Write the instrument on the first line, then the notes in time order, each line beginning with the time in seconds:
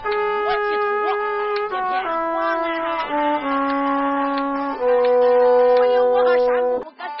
trombone
0.04 G#4
1.70 F#4
2.04 E4
3.07 D4
3.41 C#4
4.77 B3